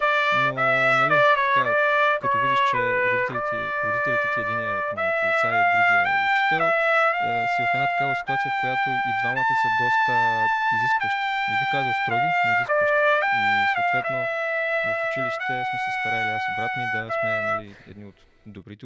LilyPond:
\new Staff \with { instrumentName = "trumpet" } { \time 4/4 \tempo 4 = 109 d''4 e''4 d''8 cis''8 d''4 | cis''4 b'4 d''2~ | d''4 e''4 f''4 g''4 | e''4 f''2 g''4~ |
g''4 a''2. | g''2 f''4 d''4 | g''4 f''8 e''2~ e''8 | fis''2. e''4 | }